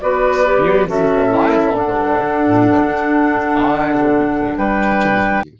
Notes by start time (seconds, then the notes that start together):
0.00 B3 F#4 B4 D5
0.44 G4
0.87 C#4 F#4 A4 E5
1.28 E4
1.74 D4 F#5
3.68 D3
4.57 G3 B4 G5